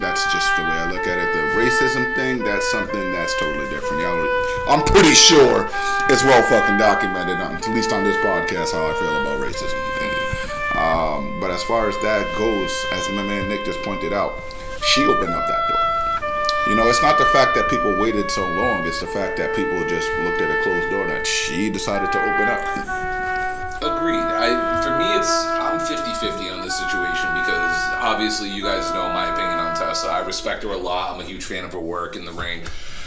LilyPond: \new Staff \with { instrumentName = "oboe" } { \time 4/4 \tempo 4 = 63 g'4 a'4. b'8 c''4 | b'4 a'4 g'2 | a'4 ais'4 c''4 d''8 c''8~ | c''2.~ c''8 d''8 |
e''4 d''2 cis''4 | a'2. g'4 | fis'4 e'2. | fis'2 e'2 | }